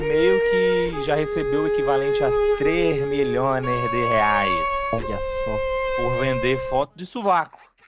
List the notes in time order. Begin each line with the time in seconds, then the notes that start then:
0.00 A#4
0.92 G#4
3.62 C#5
5.02 C5